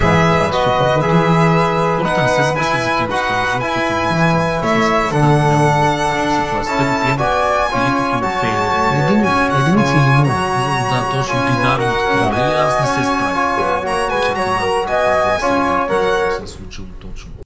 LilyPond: <<
  \new Staff \with { instrumentName = "violin" } { \time 4/4 \tempo 4 = 117 e''4 dis''4 e''2 | fis''4 gis''4 fis''4 gis''4~ | gis''4 e''4 fis''2~ | fis''4 a''4 gis''2 |
a''2 gis''8 fis''8 gis''4 | ais''2 gis''4 fis''4 | gis''2. ais''8 gis''8 | ais''4 gis''2 fis''4 | }
  \new Staff \with { instrumentName = "flute" } { \time 4/4 b'1~ | b'1~ | b'4 cis''4 a'2~ | a'2 d''4 cis''4~ |
cis''1~ | cis''2~ cis''8 b'8 ais'4 | dis''4 cis''2~ cis''8 b'8 | cis''8 ais'8 dis''4 cis''2 | }
  \new Staff \with { instrumentName = "trombone" } { \time 4/4 gis'4 fis'4 gis'2 | dis'4 e'4 fis'4 e'4~ | e'2 d'2~ | d'4 e'4 fis'4 f'4 |
fis'2. f'4 | fis'2 f'4 fis'4~ | fis'2 f'4 fis'4~ | fis'2 f'4 ais'4 | }
  \new Staff \with { instrumentName = "double bass" } { \time 4/4 e4 b4 e2 | b4 e'4 dis'4 e'4 | e4 a4 d2 | d'4 cis'4 b4 cis'4 |
fis8 gis8 a8 b8 cis'4 cis4 | fis2 cis'4 dis'8 cis'8 | b4 cis'4. b8 ais8 gis8 | fis4 b4 cis'4 fis4 | }
>>